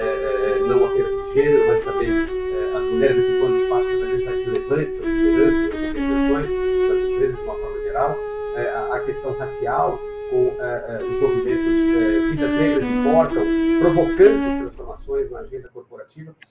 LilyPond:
\new Staff \with { instrumentName = "viola" } { \time 4/4 \tempo 4 = 131 g'2. a'4 | g'8 e'8 fis'2.~ | fis'2. e'4~ | e'8 dis'8 cis'4 fis'2 |
gis'1~ | gis'1 | fis'4 e'2 d'4 | b4 e'2 cis'4 | }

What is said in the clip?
não apenas de gênero, mas também é, as mulheres ocupando espaços cada vez mais relevantes nas lideranças, nas organizações, nas empresas de uma forma geral, é, a questão racial, com é, os movimentos Vidas Negras Importam, provocando transformações na agenda corporativa.